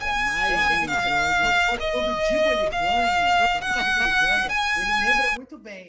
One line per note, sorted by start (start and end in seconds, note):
0.00 0.87 G#5
0.87 1.77 F5
1.80 2.69 D#5
2.72 3.61 F5
3.61 4.49 F#5
4.49 5.37 G#5